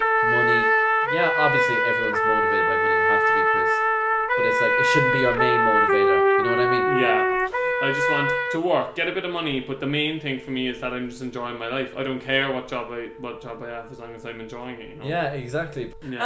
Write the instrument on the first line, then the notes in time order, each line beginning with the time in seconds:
trumpet
0.00 A4
1.07 B4
2.14 A4
4.29 B4
5.37 A4
5.88 G4
6.42 F#4
7.52 B4
8.57 A4